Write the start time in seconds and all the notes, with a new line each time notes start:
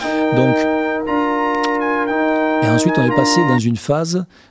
0.00 D#4 A#4 G5
1.06 D4 F4 A#5
1.80 G#5
2.06 D#4 G5
2.86 G#5
3.07 D4 F4 A#5